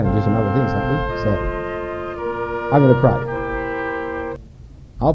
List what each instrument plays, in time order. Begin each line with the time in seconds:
0.00 bassoon A3, clarinet C4, oboe C5, flute F5
1.07 clarinet F4, flute D#5
2.16 bassoon A#3, oboe A#4, flute D5
3.25 clarinet E4, oboe G4, flute C5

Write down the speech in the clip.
and do some other things, aren't we? So, I'm going to pray. I'll